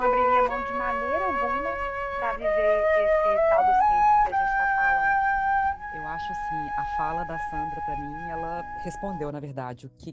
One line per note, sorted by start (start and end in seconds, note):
0.00 0.48 B4
0.49 2.39 C#5
2.40 3.35 D#5
3.35 3.57 E5
3.57 3.80 F#5
3.80 4.27 G#5
4.31 5.73 G5
5.73 9.30 G#5